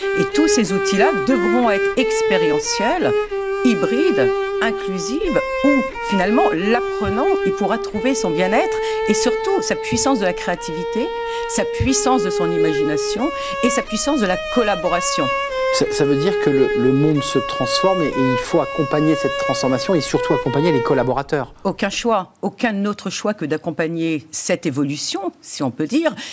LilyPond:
\new Staff \with { instrumentName = "violin" } { \time 4/4 \tempo 4 = 91 g'8 gis'8 g'4 f'8 g'8 a'4 | ais'8 gis'8 g'2. | c''4 ais'8 gis'8 g'2 | a'1 |
ais'2 gis'2 | cis''4 dis''4. cis''4 c''8 | gis'2 cis''4. b'8 | cis''2~ cis''8 b'8 ais'4 | }